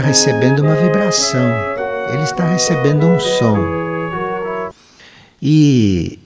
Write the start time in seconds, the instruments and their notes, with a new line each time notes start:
0.00 tuba C4, trombone D#4, horn G#4, trumpet G#5
0.58 tuba G#3, trombone G#4, horn C5, trumpet D#5
1.17 tuba C#4, horn C#5, trumpet E5
1.76 tuba A#3, trombone F#4, trumpet F#5
2.35 tuba B3, horn B4, trumpet D#5
2.65 tuba A#3
2.92 tuba G#3, trombone B3
2.99 trumpet E5
3.23 tuba F#3, trumpet D#5
3.53 tuba E3, trombone G#4, trumpet C#5
4.11 tuba F#3, trombone F#4, horn A#4
4.44 trombone E4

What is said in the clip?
recebendo uma vibração, ele está recebendo um som. E